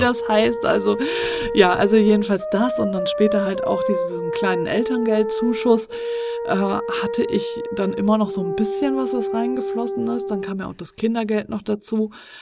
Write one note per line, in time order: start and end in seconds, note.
0.00 2.35 A#4
2.38 2.95 D#5
2.95 3.53 D5
3.53 4.10 C5
4.10 4.68 A#4
4.68 5.86 A4
5.89 8.23 A#4
8.23 10.58 G4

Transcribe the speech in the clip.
das heißt. Also ja, also jedenfalls das und dann später halt auch diesen kleinen Elterngeldzuschuss äh, hatte ich dann immer noch so ein bisschen was, was reingeflossen ist. Dann kam ja auch das Kindergeld noch dazu.